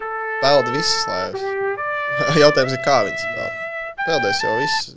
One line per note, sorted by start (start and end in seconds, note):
0.00 1.31 A4
1.33 1.76 G4
1.76 2.63 D5
2.63 3.94 E5
3.97 4.39 G5
4.39 4.81 A5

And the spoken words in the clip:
pelda visas laivas. Jautājums ir, kā viņas pelda. Peldēs jau viss.